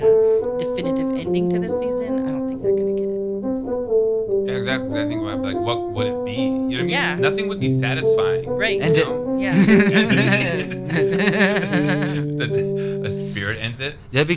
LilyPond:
\new Staff \with { instrumentName = "tuba" } { \time 4/4 \tempo 4 = 144 a4 b4 c'4 f4 | b4 c'4~ c'16 g4.~ g16~ | g16 c'8 b8 a4 g4 c'8 d'16~ | d'16 e'8 c'8 f'4 b4 c'8.~ |
c'16 f4 g4 c4 a8.~ | a16 b8 g8 a8 b8 c'4 g8.~ | g16 c4 fis4 g4.~ g16 | d2 g2 | }